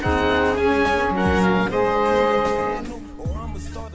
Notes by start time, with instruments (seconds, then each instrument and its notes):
0.00 cello C4, saxophone D#4, violin G#4, oboe F#5
0.56 cello C#4, saxophone C#4, oboe G#5
1.10 cello F#3, violin A#4
1.16 oboe F#5
1.42 oboe F5
1.69 cello G#3, saxophone G#4, violin C5, oboe D#5